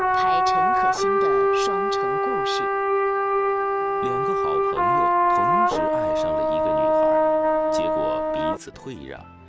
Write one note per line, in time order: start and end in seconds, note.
0.00 0.95 F#4
0.97 4.76 G4
4.76 5.71 F4
5.73 8.57 D#4